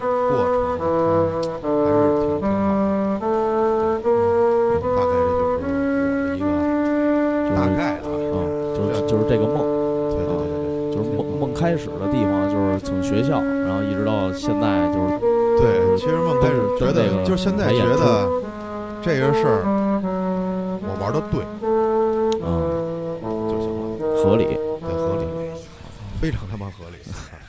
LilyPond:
\new Staff \with { instrumentName = "bassoon" } { \time 4/4 \tempo 4 = 75 b4 e4 d4 g4 | a4 ais4 b4 cis'4 | d'2 d2~ | d2. d'4 |
cis'2 d'4 ais4 | b4 fis4 b4 gis4 | a8 g8 fis4 gis4 a4 | e4 a,4 dis4 e4 | }